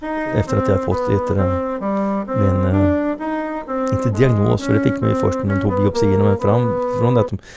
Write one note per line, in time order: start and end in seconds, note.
0.01 0.46 D#4
0.46 0.89 C4
0.89 1.35 B3
1.37 1.80 C4
1.80 2.25 G3
2.26 2.71 C4
2.71 3.17 D4
3.19 3.64 D#4
3.67 4.12 C4
4.12 4.57 G#3
4.58 5.00 C#4
5.00 5.45 C4
5.46 5.67 C#4
5.67 5.90 B3
5.93 6.38 A#3
6.38 7.29 B3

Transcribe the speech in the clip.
Efter att jag fått heter det, men eh, inte diagnos, för det fick man ju först när de tog biopsierna. Men fram, från det att, de,